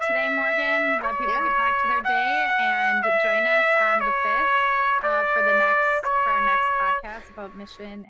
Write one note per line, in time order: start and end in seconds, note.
0.00 1.00 E5
1.02 2.02 C#5
2.04 3.02 F#5
3.02 4.00 E5
4.00 5.00 C#5
5.02 6.02 D5
6.03 7.03 C#5